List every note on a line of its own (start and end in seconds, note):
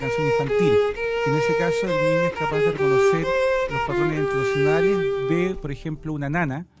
0.00 0.46 A#4
0.48 0.94 G#4
0.95 1.86 A#4
1.86 2.32 C5
2.35 2.52 A#4
2.52 2.75 G#4
2.77 3.22 G4
3.22 3.68 C5
3.69 3.89 A#4
3.89 4.12 F4
4.15 5.53 G4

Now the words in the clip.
canción infantil. Y en ese caso, el niño es capaz de reconocer los patrones entonacionales de, por ejemplo, una nana,